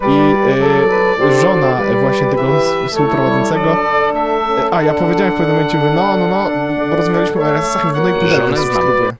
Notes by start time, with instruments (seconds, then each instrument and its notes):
0.00 bassoon G3, horn G4, saxophone B4, oboe D5
0.58 bassoon F#3, saxophone A4, horn A4
0.88 saxophone B4
1.18 bassoon D3, horn G4, saxophone C5
1.46 horn F#4
1.75 bassoon G3, horn G4, saxophone B4
2.35 bassoon E3, oboe E5
2.91 bassoon A3, saxophone A4, oboe C#5
2.97 horn E4
3.25 bassoon G3
3.52 bassoon F#3, horn D4, oboe D5
3.83 bassoon D3
4.12 bassoon A3, oboe E5
4.43 horn C#4
4.70 bassoon D3, horn D4, oboe F#5
6.45 bassoon D4
6.76 horn A4, saxophone D5
7.32 bassoon A3, saxophone C#5
7.39 oboe E5
7.93 bassoon A#3, horn F#4, oboe F#5
8.55 bassoon B3, saxophone B4, oboe D5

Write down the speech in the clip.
I y, żona właśnie tego współprowadzącego, y, a ja powiedziałem w pewnym momencie, mówię, no, no, no, bo rozmawialiśmy o RSS-ach, mówię, no i pudelka Żonę znam.